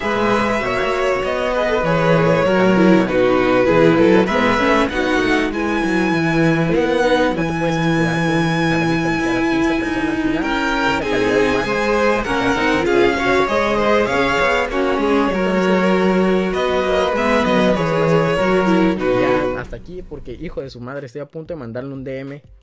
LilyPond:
<<
  \new Staff \with { instrumentName = "violin" } { \time 4/4 \tempo 4 = 98 e''2 dis''4 cis''4~ | cis''4 b'2 e''4 | fis''4 gis''2 fis''4 | gis''1~ |
gis''4 g''4 gis''2 | fis''4 f''4 dis''4 f''4 | cis''2. dis''4 | e''8 dis''8 cis''2 b'4 | }
  \new Staff \with { instrumentName = "violin" } { \time 4/4 b'4 cis''4. b'4. | ais'4 fis'4 gis'8 a'8 b'4 | fis'4 b'2.~ | b'1~ |
b'4 ais'4 gis'4 c''4 | ais'4 gis'8 cis''4 c''8 cis''4 | fis'8 gis'8 ais'2 b'4~ | b'2 ais'4 fis'4 | }
  \new Staff \with { instrumentName = "viola" } { \time 4/4 gis'4 fis'4. gis'16 a'16 gis'4 | fis'8 e'8 dis'4 e'4 b8 cis'8 | dis'4 e'2~ e'8 dis'8 | e'1~ |
e'2 dis'4 gis'4 | cis'8 dis'8 f'8 fis'8 gis'2 | cis'4 fis'2. | b4 gis'4 fis'8 e'8 dis'4 | }
  \new Staff \with { instrumentName = "cello" } { \time 4/4 gis4 ais4 b4 e4 | fis4 b,4 e8 fis8 gis8 a8 | b8 a8 gis8 fis8 e4 b4 | e2. e'4 |
dis'4 cis'4 c'4 gis4 | ais8 c'8 cis'4 gis4 cis'8 b8 | ais8 gis8 fis2 b8 ais8 | gis8 fis8 e4 fis4 b,4 | }
>>